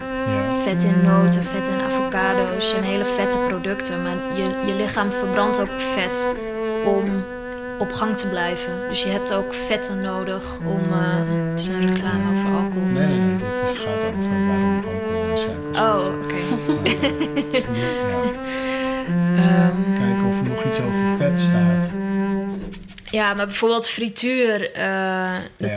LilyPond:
\new Staff \with { instrumentName = "cello" } { \time 4/4 \tempo 4 = 85 c'4 f4 c'4 b8 a8 | b4 c'2 b4 | c'8 b8 a4 b2~ | b2. e4~ |
e8 fis8 g4 fis4 b8 a8 | g4 a4 d2~ | d4 b4 c'4 f4 | g4 a8 g8 f4 g4 | }